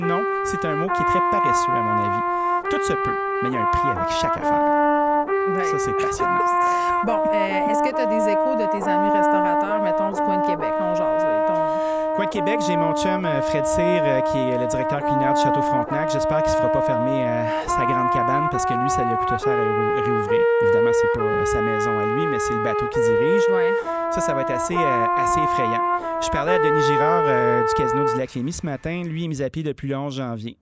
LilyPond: \new Staff \with { instrumentName = "trombone" } { \time 4/4 \tempo 4 = 68 g'4 f'2 g'4 | f'8 e'8 d'4 g'4 f'4 | dis'8 d'8 dis'4 d'4 dis'8 d'8 | dis'2 d'4 dis'4~ |
dis'4 d'4 dis'2 | f'4 fis'4 gis'4 ais'4 | gis'2 ais'4 e'4 | f'4. e'8 a'2 | }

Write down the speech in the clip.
non, c'est un mot qui est très paresseux, à mon avis. Tout se peut, mais il y a un prix avec chaque affaire. Ben, Ça, c'est passionnant. Bon, euh, est-ce que tu as des échos de tes amis restaurateurs, mettons, du coin de Québec? On jase, là. Ton... Coin de Québec, j'ai mon chum euh, Fred Cyr, euh, qui est le directeur culinaire du Château Frontenac. J'espère qu'il se fera pas fermer euh, sa grande cabane parce que lui, ça lui a coûté cher à réouvrir. Évidemment, c'est pas sa maison à lui, mais c'est le bateau qui dirige. Ouais. Ça, ça va être assez, euh, assez effrayant. Je parlais à Denis Girard du Casino du Lac-Lémy ce matin. Lui, il est mis à pied depuis le 11 janvier.